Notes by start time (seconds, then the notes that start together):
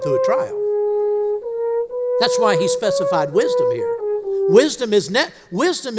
0.00 C5
0.47 G#4
1.41 A#4
1.89 B4
2.82 C#5
3.32 B4
3.77 A#4
3.98 G#4
4.22 G4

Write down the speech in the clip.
through a trial. That's why he specified wisdom here. Wisdom is, ne- wisdom